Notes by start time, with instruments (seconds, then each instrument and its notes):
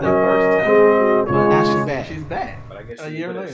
0.00 tuba F#3, trombone C#4, horn A#4, trumpet D#5
0.64 tuba G#3, trombone C4, horn G#4
0.98 horn F#4
1.26 tuba C#3, trombone G#3, horn F4, trumpet C#5